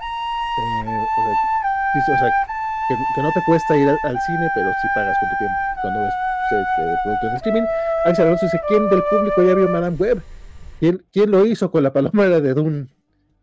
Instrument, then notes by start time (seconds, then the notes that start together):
flute
0.00 A#5
0.85 A5
1.63 G5
2.47 A5
4.13 G5
5.75 F#5
7.40 E5
8.62 D5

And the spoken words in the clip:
Eh, o sea, dice, o sea, que, no te cuesta ir al, cine, pero sí pagas con tu tiempo cuando ves pues, eh, eh, producto en streaming. Axel Alonso dice: ¿Quién del público ya vio Madame Web? ¿Quién, ¿Quién lo hizo con la paloma de Dune?